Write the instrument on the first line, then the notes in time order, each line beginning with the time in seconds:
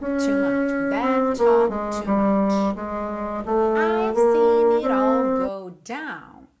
bassoon
0.00 C#4
1.01 C4
1.38 A#3
1.69 G#3
2.06 G3
2.75 G#3
3.45 A3
4.14 A#3
4.81 C4